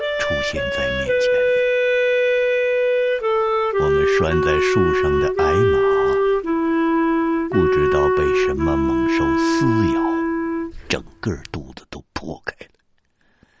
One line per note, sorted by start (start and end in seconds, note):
0.00 0.54 D5
0.55 1.07 C#5
1.07 3.21 B4
3.21 3.73 A4
3.73 4.26 G4
4.28 5.34 F#4
5.34 6.41 G4
6.43 7.50 E4
7.50 8.56 F#4
8.56 10.70 E4